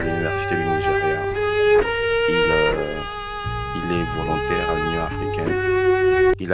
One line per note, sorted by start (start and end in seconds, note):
0.01 1.35 G4
1.35 1.80 G#4
1.82 2.73 A#4
2.73 5.46 G#4
5.48 6.33 F#4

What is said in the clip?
l'Université du Nigeria. Il, euh, il est volontaire à l'Union africaine. Il